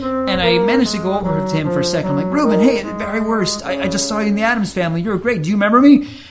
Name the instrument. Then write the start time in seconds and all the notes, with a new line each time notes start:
bassoon
0.00 C4
0.41 A#3
0.83 G#3
1.22 F#3
1.63 F3
2.02 F#3
2.41 D#3
2.81 G#3
3.62 C#3